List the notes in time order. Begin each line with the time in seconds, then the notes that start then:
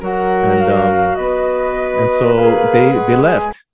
0.00 F#3 F#4 A#4 F#5
0.60 F5
1.15 B3 B4 D#5
2.35 A#3 G#4 F5
2.92 G#3 F#5
3.23 G#5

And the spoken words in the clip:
And um and so they they left